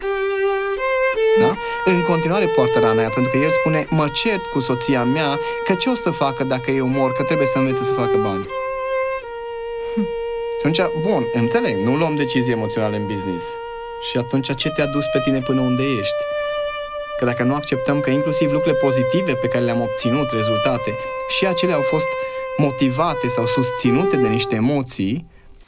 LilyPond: \new Staff \with { instrumentName = "violin" } { \time 4/4 \tempo 4 = 78 g'4 c''8 a'8 ais'4 a'4 | c''4 ais'2.~ | ais'4 c''4 g'4 c''4 | ais'1~ |
ais'2. dis''4 | d''2. c''4~ | c''2 d''4 c''4~ | c''2 b'4 g'4 | }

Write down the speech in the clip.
Da? În continuare poartă rana aia, pentru că el spune, mă cert cu soția mea că ce o să facă dacă eu mor, că trebuie să învețe să facă bani. Hm. Și atunci, bun, înțeleg, nu luăm decizii emoționale în business. Și atunci ce te-a dus pe tine până unde ești? Că dacă nu acceptăm că inclusiv lucrurile pozitive pe care le-am obținut, rezultate, și acele au fost motivate sau susținute de niște emoții,